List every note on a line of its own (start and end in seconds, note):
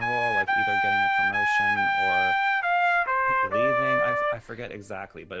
0.00 0.44 G#5
0.46 1.33 G5
1.33 1.76 G#5
1.76 2.62 G5
2.62 3.06 F5
3.06 3.50 C5
3.51 4.38 D5